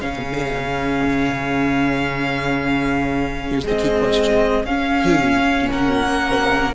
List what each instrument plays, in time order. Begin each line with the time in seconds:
0.00 cello C#3, viola C#4, violin G#4 F5
3.62 viola G#3, cello C4, violin D#5
4.64 cello C#4, viola C#4, violin F5
5.71 cello A#3, violin A#4 F#5